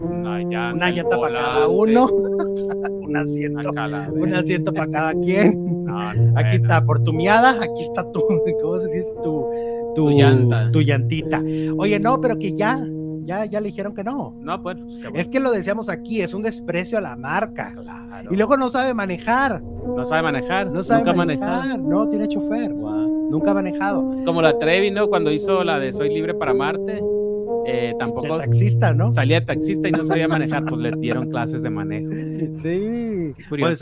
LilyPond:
\new Staff \with { instrumentName = "tuba" } { \time 4/4 \tempo 4 = 59 f4 ais8 a8 g4 d4 | dis4 f4 ais,4 ais4 | a4 ais4 ais,4 dis4~ | dis4 ais2.~ |
ais2.~ ais8 b8~ | b8 c'4 d'4 dis'8 d'8 c'8 | ais8 gis8 g8 gis8 g8 gis8 ais4 | ais,4 dis2. | }